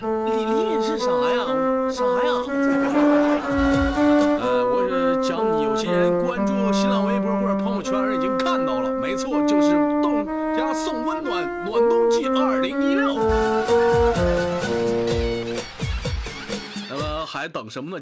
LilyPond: \new Staff \with { instrumentName = "bassoon" } { \time 4/4 \tempo 4 = 123 a2 b4 c'4 | b4 cis'4 d'4 cis'4 | d'4 b4 c'4 a4 | f4 g2. |
c'2. d'4~ | d'4 dis'2 f'4 | ais4 c'4 cis'4 a4 | ais4 f4 ais,2 | }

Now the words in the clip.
礼礼品是啥呀？啥呀？呃，我是讲你有些人关注新浪微博或者朋友圈人已经看到了，没错，就是豆家送温暖暖冬季二零一六。那么还等什么呢？